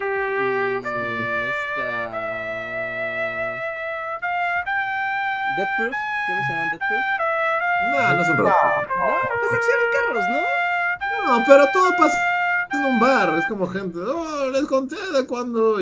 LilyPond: \new Staff \with { instrumentName = "trumpet" } { \time 4/4 \tempo 4 = 142 g'2 d''2~ | d''4 e''2.~ | e''2 f''4 g''4~ | g''2 gis''2 |
g''4 e''4 f''2 | d''4 c''4 ais'2 | f''2 g''2 | f''2 g''2 | }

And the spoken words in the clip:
Esta. Death Proof. ¿Ya mencionaron Death Proof? No, no es un road No. No, pues acción en carros, ¿no? No, pero todo pasa en un bar. Es como gente, oh, les conté de cuándo.